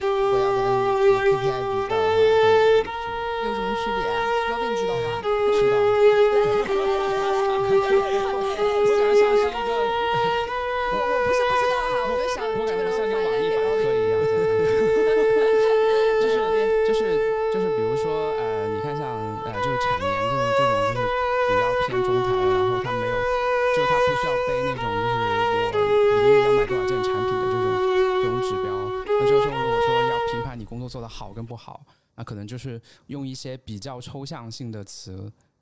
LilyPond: \new Staff \with { instrumentName = "violin" } { \time 4/4 \tempo 4 = 63 g'2 a'4 ais'4~ | ais'4. gis'4. g'4~ | g'4 gis'4 ais'4 b'4~ | b'4 a'2.~ |
a'1~ | a'8 b'8 cis''4 b'4 fis'4 | b'2 ais'4 gis'4 | fis'2~ fis'8 gis'8 ais'4 | }